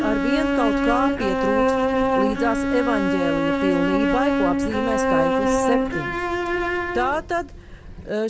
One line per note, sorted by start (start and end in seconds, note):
0.00 1.18 C#4
1.20 2.35 C4
2.35 4.71 C#4
4.72 5.90 C4
5.90 7.08 F4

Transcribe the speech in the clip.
ar vien kaut kā pietrūkst līdzās evaņģēlija pilnībai, ko apzīmē skaitlis septiņi. Tā tad e,